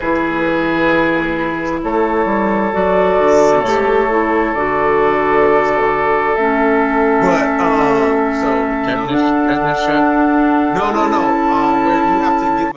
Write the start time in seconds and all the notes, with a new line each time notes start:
0.00 E3 E4 G#4 B4
1.83 A3 A4 C#5
2.25 G3
2.72 F#3 F#4 D5
3.18 D3
3.63 A3 G4 C#5
4.10 E4
4.53 D3 F#4 D5
6.34 A3 C#4 E5
9.07 D4 F#5
10.89 C#4 E4 A5